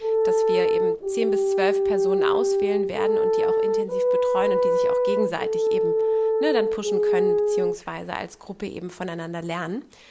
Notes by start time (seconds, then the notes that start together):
0.00 A4
1.02 G4
2.94 A4
3.88 B4
5.38 A4
6.80 G#4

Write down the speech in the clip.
dass wir eben zehn bis zwölf Personen auswählen werden und die auch intensiv betreuen und die sich auch gegenseitig eben ne, dann pushen können, beziehungsweise als Gruppe eben voneinander lernen.